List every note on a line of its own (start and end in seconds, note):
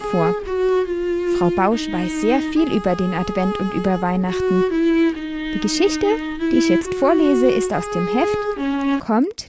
0.00 0.43 G#4
0.46 0.85 F#4
0.85 1.71 F4
1.71 2.55 D#4
2.55 4.27 G#4
4.29 4.70 F#4
4.70 5.13 E4
5.15 6.39 D#4
6.39 6.82 E4
6.84 7.69 F#4
7.73 8.56 G#4
8.56 8.99 C#4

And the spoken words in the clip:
vor. Frau Bausch weiß sehr viel über den Advent und über Weihnachten. Die Geschichte, die ich jetzt vorlese, ist aus dem Heft Kommt,